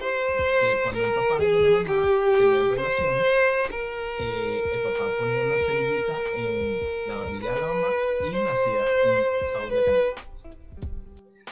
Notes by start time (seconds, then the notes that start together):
0.00 C5
0.94 A#4
1.39 G#4
1.87 G4
2.77 C5
3.70 A#4
7.41 B4
8.32 C5
9.69 B4